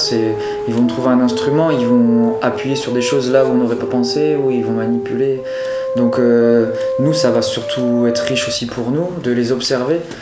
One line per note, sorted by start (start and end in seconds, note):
0.03 0.81 G#4
0.81 1.22 E4
1.26 1.65 A4
1.65 2.04 B4
2.04 2.45 A4
2.48 2.68 G#4
2.68 2.86 A4
2.86 3.27 B4
3.28 3.69 A4
3.69 5.34 G4
5.34 6.37 C5
6.38 6.57 D5
6.57 7.59 C5
7.59 8.62 D5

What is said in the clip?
C'est ils vont trouver un instrument, ils vont appuyer sur des choses là où on n'aurait pas pensé, où ils vont manipuler. Donc nous, ça va surtout être riche aussi pour nous de les observer